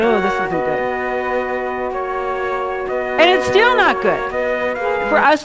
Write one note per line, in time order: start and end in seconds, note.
0.00 0.51 A#3
0.00 4.78 F#4
0.00 0.48 C#5
0.00 0.48 F#5
0.50 1.90 B3
0.50 1.92 B4
0.50 1.93 D#5
1.90 2.85 A#3
1.90 2.87 C#5
2.87 3.83 B3
2.87 3.83 B4
2.87 3.83 D#5
3.83 4.30 A#3
3.83 4.31 C#5
3.83 4.30 C#5
4.30 4.76 B3
4.30 5.25 B4
4.30 4.74 D#5
4.74 5.00 A#3
4.74 5.25 G#4
4.74 5.22 F5
5.03 5.25 G#3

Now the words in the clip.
Oh, this isn't good. And it's still not good for us